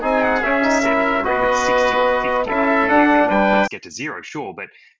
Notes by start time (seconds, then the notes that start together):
0.00 C4 D#4 G#4 G#5
0.23 F#5
0.43 C#4 E5
0.62 D#4
0.82 E4 A#4
1.23 B3 F#4 B4 D#5
2.46 C#4 E4 A4 E5
2.87 D4 F#5
3.29 G3 B4 G5